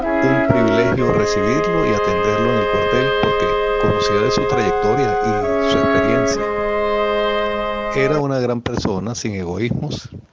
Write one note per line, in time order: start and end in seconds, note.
0.00 0.95 C#4
0.00 0.47 E4
0.00 0.48 G#4
0.00 0.94 E5
0.48 0.95 F#4
0.48 0.95 A#4
0.95 5.40 G#3
0.95 8.21 G#4
0.95 5.42 C5
0.95 4.48 D#5
4.48 5.41 F#5
5.40 6.34 C#4
5.40 6.36 C#5
5.40 6.35 E5
6.34 8.21 G#3
6.34 8.21 C5
6.34 8.21 D#5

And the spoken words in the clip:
un privilegio recibirlo y atenderlo en el cuartel porque conocía de su trayectoria y su experiencia. Era una gran persona sin egoísmos